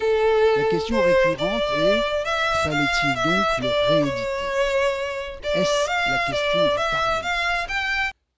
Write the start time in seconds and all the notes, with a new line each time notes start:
0.00 A4
0.90 C5
1.38 D5
2.25 E5
2.70 F5
3.15 E5
3.62 D5
4.04 C#5
5.43 D5
5.87 F5
6.32 D5
6.77 E5
7.22 F5
7.68 G5